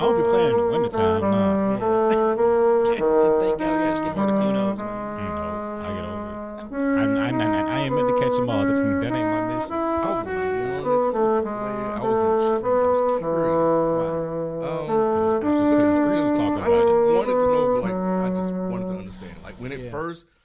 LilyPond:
\new Staff \with { instrumentName = "bassoon" } { \time 4/4 \tempo 4 = 101 ais4. a8 g4 a4 | ais4 dis4 dis'4 g4 | gis2.~ gis16 cis'8.~ | cis'16 dis'4 b4 cis'4 dis'8.~ |
dis'16 e'4 fis'4 b8 a8 gis8.~ | gis16 a4 b4 e4.~ e16~ | e4 a4 d'2 | ais4 b4 fis2 | }